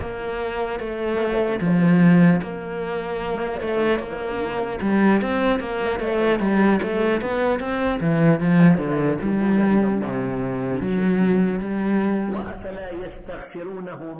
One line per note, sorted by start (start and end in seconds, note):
0.00 0.79 A#3
0.79 1.59 A3
1.60 2.40 F3
2.42 3.60 A#3
3.60 3.99 A3
3.99 4.79 A#3
4.81 5.21 G3
5.21 5.59 C4
5.59 5.99 A#3
5.99 6.39 A3
6.39 6.79 G3
6.82 7.21 A3
7.21 7.59 B3
7.59 7.99 C4
8.00 8.40 E3
8.40 8.77 F3
8.77 9.17 D3
9.21 10.01 G3
10.01 10.80 C3
10.80 11.59 F#3
11.59 12.39 G3